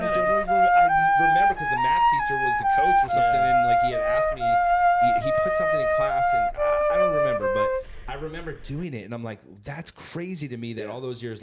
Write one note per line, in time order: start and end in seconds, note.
0.00 0.43 D#5
0.46 0.88 F5
0.88 1.53 G5
1.56 1.77 G#5
1.77 2.18 A#5
2.18 2.62 G#5
2.62 3.06 G5
3.07 3.91 F5
3.91 4.34 D#5
4.39 5.21 F5
5.21 6.08 D#5
6.08 6.51 F5
6.56 7.40 D5
7.40 7.83 C5